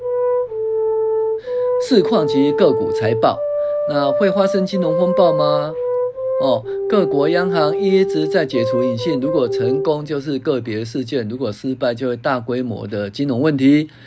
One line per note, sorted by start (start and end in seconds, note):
0.00 0.47 B4
0.47 1.42 A4
1.44 1.87 B4
1.87 3.29 A4
3.33 4.71 D5
4.71 5.66 C5
5.66 6.13 B4
6.14 6.61 C5
6.63 8.51 G4
8.51 8.97 C5
8.97 9.21 B4
9.21 9.45 C5
9.45 9.92 G4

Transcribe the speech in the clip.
市况及个股财报，那会发生金融风暴吗？哦，各国央行一直在解除隐性，如果成功就是个别事件，如果失败就会大规模的金融问题。